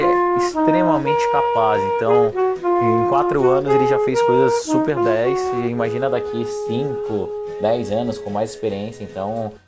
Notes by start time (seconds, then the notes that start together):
0.00 F4
0.52 D#4
1.03 A#4
2.04 G#4
2.32 F#4
2.59 F4
3.37 F#4
3.64 G#4
4.11 A#4
4.64 D#4
4.91 F4
5.20 F#4
5.69 G#4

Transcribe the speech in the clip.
é extremamente capaz. Então, em quatro anos ele já fez coisas super 10. E imagina daqui 5, 10 anos com mais experiência. Então,